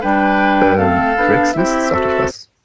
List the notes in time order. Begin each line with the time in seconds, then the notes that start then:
0.00 G3 D4 B4 G5
0.77 A3 C4 A4 F5
1.16 B3 D4
1.52 C4 E4 G4 E5
1.91 F#4 A4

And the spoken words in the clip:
Ähm, Craigslist, sagt euch was.